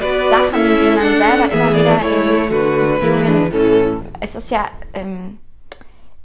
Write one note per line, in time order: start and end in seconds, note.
0.00 0.50 B3
0.00 0.51 F#4
0.00 0.51 B4
0.00 0.50 D5
0.50 1.00 C#4
0.50 1.01 E4
0.50 1.51 A4
0.50 0.98 E5
0.98 1.50 D4
0.98 1.24 D4
0.98 1.48 F#5
1.24 1.49 C#4
1.50 2.01 E3
1.50 2.00 B3
1.50 2.01 G#4
1.50 1.74 E5
1.74 1.99 D5
2.01 2.51 A3
2.01 3.01 A3
2.01 2.49 E4
2.01 2.51 C#5
2.49 3.01 D3
2.49 2.99 F#4
2.49 3.51 B4
3.01 3.51 E3
3.01 3.51 G#3
3.01 3.24 E4
3.24 3.49 D4
3.51 4.03 A2
3.51 4.01 E3
3.51 4.02 C#4
3.51 4.01 A4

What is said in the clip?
Sachen, die man selber immer wieder in Beziehungen, es ist ja, ähm,